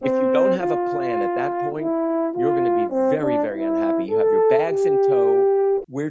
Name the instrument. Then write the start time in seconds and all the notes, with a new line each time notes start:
horn
0.01 C4
0.59 F4
1.76 E4
2.34 F4
2.89 C4
3.20 D4
3.50 E4
4.08 A4
4.66 G4